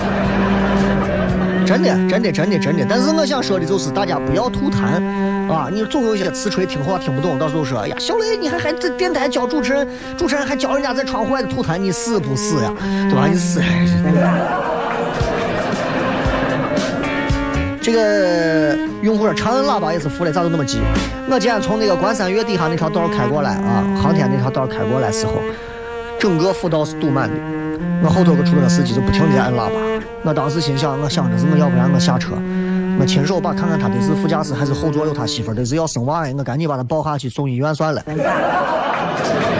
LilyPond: \new Staff \with { instrumentName = "cello" } { \time 4/4 \tempo 4 = 54 g4 fis4 g4 c4 | g4 c'2 b4~ | b4 c'4. ais8 gis8 g8 | f4 ais4 c'4 cis'4 |
dis'4 gis4 cis'4 c'4 | ais8 gis8 g4 a4 ais4 | dis4 f4 g8 a8 ais4 | f4 fis4 g4 d4 | }